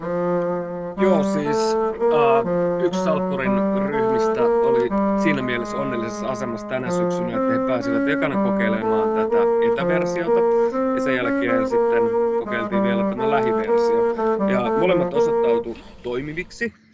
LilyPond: \new Staff \with { instrumentName = "bassoon" } { \time 4/4 \tempo 4 = 123 f2 g4 a4 | ais4 f4 fis4 g4 | a4 ais4 g4 gis4~ | gis2 f4 c'4 |
cis'4 g4 a4 ais4 | f4 ais4 c'4 cis'8 c'8 | ais4. gis8 g4 a4 | ais4 a8 g8 a8 f8 ais4 | }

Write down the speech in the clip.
Joo, siis äh, yksi Salppurin ryhmistä oli siinä mielessä onnellisessa asemassa tänä syksynä, että he pääsivät ekana kokeilemaan tätä etäversiota ja sen jälkeen sitten kokeiltiin vielä tämä lähiversio. Ja molemmat osoittautu toimiviksi,